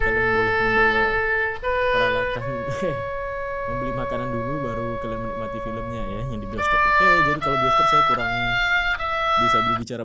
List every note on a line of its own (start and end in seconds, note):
0.00 1.59 A4
1.62 2.40 B4
2.40 6.56 C#5
6.56 7.36 D5
7.40 8.17 E5
8.17 8.97 F5
8.98 9.78 E5